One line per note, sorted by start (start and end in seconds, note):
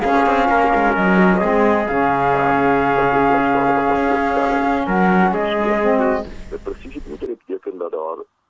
0.00 1.40 C#4
0.00 0.25 C#4
0.00 0.46 G#4
0.00 0.92 F5
0.25 0.48 C4
0.48 0.71 A#3
0.48 1.39 A#4
0.75 0.96 G#3
0.95 1.41 F#3
0.95 1.87 D#5
1.39 1.87 G#3
1.39 1.86 C4
1.39 4.85 G#4
1.87 3.95 C#3
1.87 5.79 C#4
1.87 4.87 F5
3.95 4.87 C#4
4.86 5.31 F#3
4.86 5.32 A#4
4.86 5.33 F#5
5.31 6.24 G#3
5.31 5.99 G#4
5.31 6.26 D#5
5.80 6.26 C4
5.99 6.22 F#4